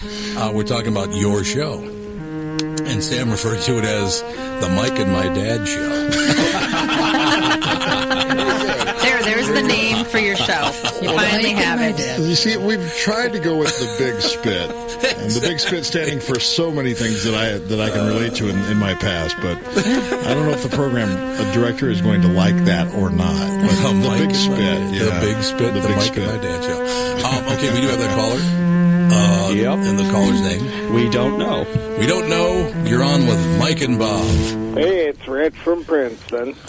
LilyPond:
\new Staff \with { instrumentName = "cello" } { \time 4/4 \tempo 4 = 55 gis2 dis4 ais4 | c'4 d'4 dis'4 c'4 | ais8 gis8 ais2.~ | ais1~ |
ais4 f'4 b4 c'4 | f4 g2 c'4 | b4 c'4 f4 g4 | gis4 a4 e4 a,4 | }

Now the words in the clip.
Uh, we're talking about your show. And Sam referred to it as the Mike and my dad show. There, there's the name for your show. You finally have it. You see, we've tried to go with the big spit, and the big spit standing for so many things that I that I can relate to in, in my past. But I don't know if the program director is going to like that or not. But The the big spit, yeah. the big spit, the, big Mike spit. and my dad show. Um, okay, we do have that caller. Uh, Yep. And the caller's name? We don't know. We don't know. You're on with Mike and Bob. Hey, it's Rich from Princeton.